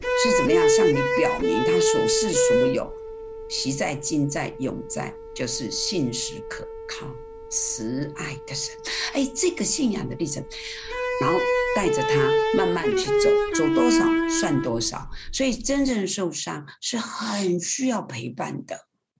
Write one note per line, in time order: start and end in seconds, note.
0.03 0.47 B4
0.47 0.93 A4
0.93 1.40 B4
1.41 2.32 A4
2.32 2.78 B4
2.78 10.90 A4
10.90 11.83 B4
11.84 12.77 A4
12.81 12.92 G#4
12.92 13.03 F#4
13.06 13.51 G#4
13.51 14.91 E4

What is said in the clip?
是怎么样向你表明他所是所有，昔在、今在、永在，就是信实可靠、慈爱的神。哎，这个信仰的历程，然后带着他慢慢去走，走多少算多少。所以真正受伤是很需要陪伴的。